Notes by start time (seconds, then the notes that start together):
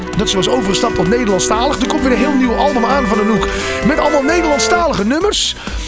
0.00 B2 D#4 F#4 B4
1.79 G3 B3 D4 G4
2.41 G4 B4 D5
3.60 C4 C5 E5
3.90 B3
4.20 A3 A4 F5